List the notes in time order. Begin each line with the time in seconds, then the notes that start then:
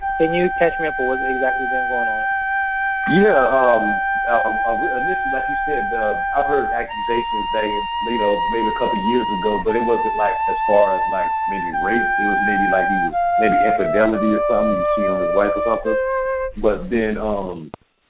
0.00 G5
6.87 A#5
9.66 A5
11.72 G5
13.11 F5
13.77 E5
14.12 D5
15.83 C5